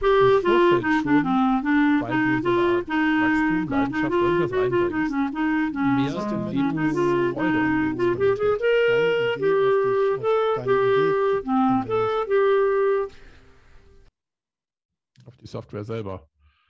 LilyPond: \new Staff \with { instrumentName = "clarinet" } { \time 4/4 \tempo 4 = 147 g'4 f'4 dis'8 d'8 c'4 | d'4 dis'4 f'4 dis'4~ | dis'4 cis'8 dis'8 f'4 fis'8 f'8 | dis'8 cis'8 dis'4 cis'4 gis4 |
cis'8 dis'8 f'4 dis'4. f'8 | g'8 gis'8 ais'2 g'4~ | g'4 a'4 g'2 | c'4 a'4 g'2 | }